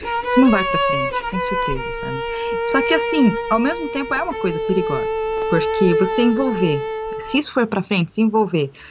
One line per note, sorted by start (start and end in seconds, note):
0.03 0.24 A#4
0.24 0.45 B4
0.45 1.11 C#5
1.11 1.21 B4
1.21 1.31 A#4
1.31 1.75 B4
1.75 4.29 A#4
4.31 7.39 A4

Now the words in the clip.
isso não vai pra frente, com certeza, sabe? Só que assim, ao mesmo tempo é uma coisa perigosa, porque você envolver, se isso for pra frente, se envolver